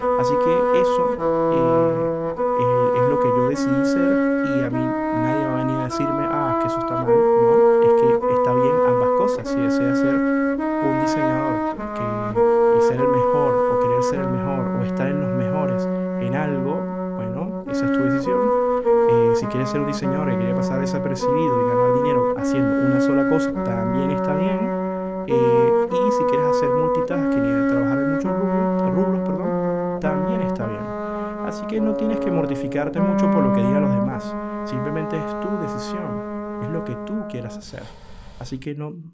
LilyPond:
\new Staff \with { instrumentName = "bassoon" } { \time 4/4 \tempo 4 = 51 b4 e4 b4 cis'4 | dis'4 e'4 ais4 b4 | cis'4 dis'4 gis8 ais8 b4 | fis2. cis'8 b8 |
ais8 gis8 fis4 b4 cis'4 | fis4. ais8 b4 cis'4 | fis4 f8 fis8 gis4 cis4 | g4 gis2. | }